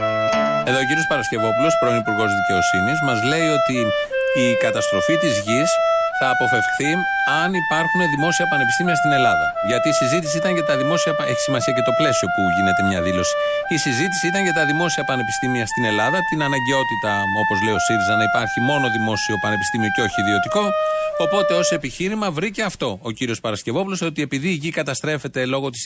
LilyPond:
\new Staff \with { instrumentName = "clarinet" } { \time 4/4 \tempo 4 = 88 e''4 g''4 e''4 f''4~ | f''4 e''8 d''8 c''4 d''4 | e''4 fis''4 g''4 a''4 | g''4 f''4 e''4 d''4~ |
d''4 e''4 f''4 d''4 | g''2. a''4 | ais''4 a''4 f''4 g''4 | gis''4 g''8 f''8 dis''4 d''4 | }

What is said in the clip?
Εδώ ο κύριος Παρασκευόπουλος, πρώην Υπουργός Δικαιοσύνης, μας λέει ότι η καταστροφή της γης θα αποφευχθεί αν υπάρχουν δημόσια πανεπιστήμια στην Ελλάδα. Γιατί η συζήτηση ήταν για τα δημόσια. Έχει σημασία και το πλαίσιο που γίνεται μια δήλωση. Η συζήτηση ήταν για τα δημόσια πανεπιστήμια στην Ελλάδα, την αναγκαιότητα, όπως λέει ο ΣΥΡΙΖΑ, να υπάρχει μόνο δημόσιο πανεπιστήμιο και όχι ιδιωτικό. Οπότε ως επιχείρημα βρήκε αυτό ο κύριος Παρασκευόπουλος, ότι επειδή η γη καταστρέφεται λόγω της